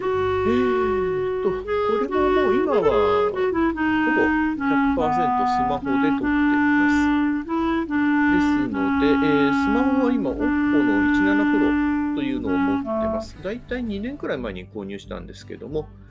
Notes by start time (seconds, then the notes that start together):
0.00 F#4
1.64 G#4
2.08 F#4
2.69 G#4
2.81 A4
2.90 G#4
3.32 F#4
3.52 E4
3.73 D#4
4.56 C#4
4.97 B3
5.81 C#4
6.20 D4
7.45 E4
7.86 D4
8.69 C#4
10.36 D4
12.42 C#4
12.82 A3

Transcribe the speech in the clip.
えーっと、これももう今はほぼ 100%スマホで撮っています。ですので、えースマホは今、OPPO の17 Pro というのを持ってます。だいたい2年くらい前に購入したんですけども、